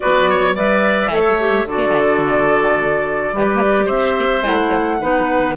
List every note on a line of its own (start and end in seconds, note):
0.00 0.54 B3
0.00 0.55 F#4
0.00 0.29 B4
0.00 0.55 D5
0.29 0.55 C#5
0.54 1.10 G3
0.54 1.10 B4
0.54 1.11 D5
0.54 1.67 E5
1.10 1.65 A3
1.10 1.38 A4
1.10 1.67 C#5
1.39 1.67 G4
1.65 3.31 D3
1.65 3.34 F#4
1.65 3.35 A4
1.65 3.88 D5
3.32 3.88 G3
3.32 4.42 G4
3.32 3.85 B4
3.85 4.44 C4
3.85 4.96 C5
3.85 4.44 E5
4.42 5.01 A3
4.42 4.98 E4
4.42 5.55 F#5
5.01 5.55 B3
5.01 5.55 D#4
5.01 5.55 B4